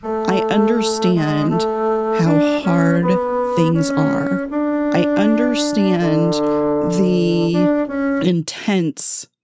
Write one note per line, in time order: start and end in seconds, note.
0.02 1.15 A3
1.15 1.49 G#3
1.49 2.24 A3
2.24 2.61 D4
2.62 2.99 C#4
3.01 3.73 B3
3.73 4.48 C#4
4.50 5.99 D4
5.99 7.49 D3
7.52 7.87 D4
7.87 8.25 C#4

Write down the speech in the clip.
I understand how hard things are. I understand the intense,